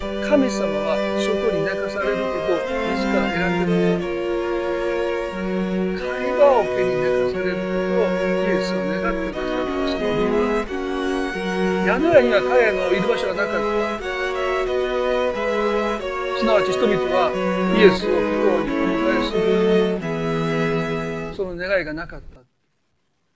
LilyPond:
<<
  \new Staff \with { instrumentName = "violin" } { \time 4/4 \tempo 4 = 90 d''2. dis''4 | f''4. dis''8 cis''2~ | cis''4 dis''2 cis''4~ | cis''2 dis''4. e''8 |
fis''2 dis''2 | e''4 fis''8 e''8 dis''4 e''4 | cis''4 dis''4 cis''4 b'4 | cis''4 dis''4 e''2 | }
  \new Staff \with { instrumentName = "violin" } { \time 4/4 b'2. c''4~ | c''4 ais'8 a'8 ais'2~ | ais'4 b'8. ais'16 b'4 ais'4~ | ais'2 fis'4 gis'4 |
fis'4 ais'4 b'2~ | b'4 cis''4 b'2 | cis''4. b'4 ais'8 gis'8 fis'8 | e'4 a'4 gis'2 | }
  \new Staff \with { instrumentName = "viola" } { \time 4/4 g'1 | c'4 f'2. | fis'1~ | fis'4. e'8 dis'8 cis'8 b4 |
cis'4 fis'2. | gis'4 fis'2 gis'4 | fis'2~ fis'8 e'8 dis'4 | cis'8 b8 a4 b2 | }
  \new Staff \with { instrumentName = "cello" } { \time 4/4 g2. c'8 ais8 | a8 g8 f4 ais2 | fis4 b4 b,4 fis4~ | fis2 b8 ais8 gis4 |
ais4 fis4 b4 ais4 | gis4 ais4 b4 gis4 | ais4 b4 fis4 gis4 | a8 gis8 fis4 e2 | }
>>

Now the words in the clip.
神様はそこに寝かされることを自ら選んでくださったんだ。会話桶に寝かされることをイエスは願ってくださったその理由はね、宿屋には彼のいる場所がなかった。すなわち人々はイエスを心にお迎えするその願いがなかった。